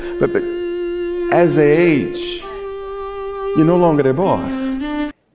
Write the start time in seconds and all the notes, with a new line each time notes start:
0.00 F4
2.41 G4
4.22 C4
4.81 D4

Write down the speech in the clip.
but, but as they age, you're no longer their boss.